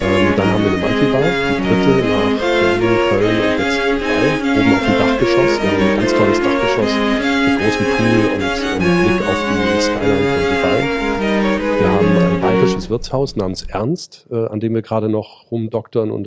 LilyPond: <<
  \new Staff \with { instrumentName = "violin" } { \time 4/4 \tempo 4 = 150 cis''4 dis''2 f''4 | dis''2 f''4 cis''4 | dis''4 f''4 gis''4 f''4~ | f''4 cis''4 dis''8 cis''8 c''4 |
cis''4 dis''4 f''4 gis''4~ | gis''4 f''8 fis''8 gis''4 fis''4~ | fis''4 f''2. | dis''8 cis''8 b'4 cis''4 ais'4 | }
  \new Staff \with { instrumentName = "violin" } { \time 4/4 f'4 ais'8 fis'8 gis'2 | ais'4 gis'4 c''4 ais'4 | gis'2.~ gis'8 ais'8 | c''4 ais'2 f'4~ |
f'8 ais'8 gis'2.~ | gis'2 cis''2 | c''4 gis'2 ais'4~ | ais'4 gis'2 fis'4 | }
  \new Staff \with { instrumentName = "viola" } { \time 4/4 cis'2 c'4 cis'4~ | cis'4 c'4 f'2 | dis'4 cis'4 dis'4 cis'4 | c'4 f'4 dis'2 |
cis'8 fis'8 c'4 cis'4 dis'8 cis'8 | dis'4 cis'8 dis'8 f'4 dis'8 cis'8 | dis'4 cis'2. | dis'2 cis'2 | }
  \new Staff \with { instrumentName = "cello" } { \time 4/4 ais8 gis8 fis8 dis8 gis4 cis4 | fis4 gis4 a4 ais4 | c'4 cis'4 c'4 cis'4 | a4 ais8 gis8 g4 a4 |
ais4 gis4 cis'4 c'4~ | c'4 cis'4 f8 fis8 gis4~ | gis4 cis4 cis'8 c'8 ais8 gis8 | g4 gis8 fis8 f4 fis4 | }
>>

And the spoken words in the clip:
Ähm, dann haben wir eine Monkey Bar, die dritte nach Berlin, Köln und jetzt Dubai, oben auf dem Dachgeschoss. Wir haben ein ganz tolles Dachgeschoss mit großem Pool und, und Blick auf die Skyline von Dubai. Wir haben ein bayerisches Wirtshaus namens Ernst, äh, an dem wir gerade noch rumdoktern und